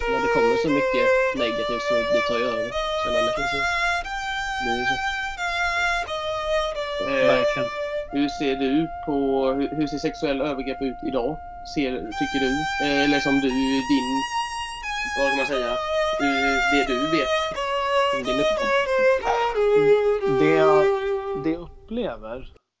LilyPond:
\new Staff \with { instrumentName = "violin" } { \time 4/4 \tempo 4 = 89 ais'4 c''4 d''2 | dis''4 f''4 g''2 | f''4 dis''4 d''2 | f''1~ |
f''2 g''2 | ais''2 gis''4 dis''4 | f''4 dis''4 cis''4 dis''8 cis''8 | c''8 ais'8 gis'4 g'2 | }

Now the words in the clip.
när det kommer så mycket negativt så det tar ju över. Så jävla lätt. Precis. Det blir ju så. Eh, Verkligen. hur ser du på, hur, hur ser sexuella övergrepp ut idag? Ser, tycker du? Eh, eller som du, din, vad kan man säga, eh, det du vet? Din uppfattning. Det jag, det jag upplever